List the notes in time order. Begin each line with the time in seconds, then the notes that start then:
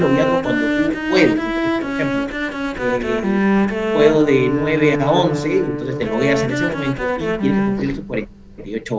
0.00 C4
0.44 D4
0.93 D#4
1.37 E4
1.82 C#4
2.31 D4
2.52 C#4
2.77 B3
3.02 A3
3.22 G3
3.69 A3
4.14 D3
6.05 A3
6.49 D4
6.73 C#4
6.97 B3
7.20 A3
7.38 G3